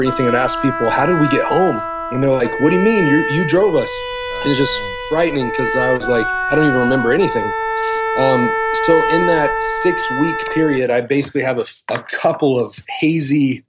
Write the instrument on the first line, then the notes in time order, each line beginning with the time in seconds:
oboe
0.04 E4
2.42 A4
3.58 B4
5.39 A4
6.01 F#4
7.19 A4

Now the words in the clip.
anything. I'd ask people, "How did we get home?" And they're like, "What do you mean? You you drove us?" And it's just frightening because I was like, I don't even remember anything. Um, so in that six week period, I basically have a, a couple of hazy